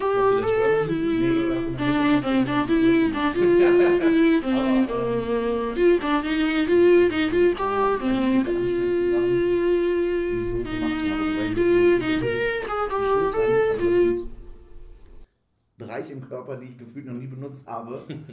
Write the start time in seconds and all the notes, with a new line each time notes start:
0.00 G4
0.43 A4
0.87 E4
1.78 D4
2.22 C4
2.47 D4
2.67 E4
3.13 D4
3.34 F4
4.01 E4
4.42 C4
4.88 A#3
5.76 F4
6.01 D4
6.23 D#4
6.67 F4
7.10 D#4
7.31 F4
7.58 G4
8.00 C4
8.44 F4
10.65 D#4
11.56 F4
12.01 D#4
12.21 A#4
12.68 G#4
12.89 G4
13.33 A4
13.79 F4